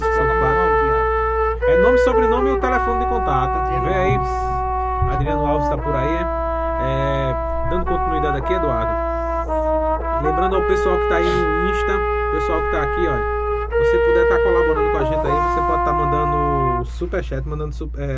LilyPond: \new Staff \with { instrumentName = "trombone" } { \time 4/4 \tempo 4 = 114 a'2. b'4 | a'8 g'8 fis'2.~ | fis'2 d'4 e'4~ | e'2. fis'4 |
e'2 dis'4 e'8 fis'8 | gis'1~ | gis'2 ais'2 | gis'8 dis'8 f'2. | }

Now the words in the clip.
Alves, São quatro. nome, Tiago. É nome, sobrenome e o telefone de contato. Adriano Vê aí. Alves. Adriano Alves está por aí. É, dando continuidade aqui, Eduardo. Lembrando ao pessoal que está aí no Insta, pessoal que está aqui, olha. Você puder estar colaborando com a gente aí, você pode estar mandando superchat, mandando, é,